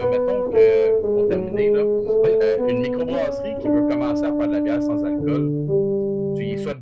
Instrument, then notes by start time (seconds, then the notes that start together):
tuba
0.00 B3
0.52 A3
1.02 G#3
1.29 F#3
1.52 G#3
2.06 A3
2.58 B3
3.10 C#4
3.64 D4
5.18 D3
5.67 G3